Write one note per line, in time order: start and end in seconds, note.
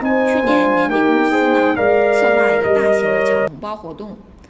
0.00 0.44 C4
0.00 0.43 D#4
0.00 0.89 C5
0.00 0.90 G#5
0.45 0.89 D4
0.45 0.89 F4
0.89 1.76 D#4
0.89 1.31 G4
0.89 1.31 A#4
0.89 1.76 G5
1.31 1.74 G#4
1.31 1.75 C5
1.76 2.63 G#3
1.76 3.47 A#4
1.76 2.63 D5
1.76 2.62 F5
2.63 3.47 G3
2.63 3.47 D#5
2.63 3.05 D#5
3.05 3.47 C#5